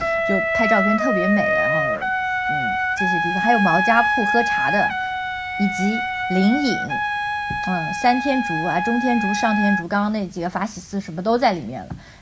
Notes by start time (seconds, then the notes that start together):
0.00 E5
0.98 D#5
2.00 F#5
2.97 G#5
4.89 F#5
6.89 G#5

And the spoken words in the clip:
就拍照片特别美的，然后嗯这些地方还有毛家铺喝茶的，以及灵隐，嗯三天竺啊中天竺上天竺，刚刚那几个法喜寺什么都在里面了，